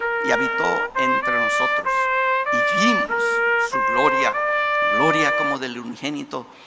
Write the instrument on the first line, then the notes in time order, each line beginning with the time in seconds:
trumpet
0.00 A#4
0.94 C5
1.22 D5
1.84 C5
2.45 D5
3.09 A#4
3.71 C5
4.33 D5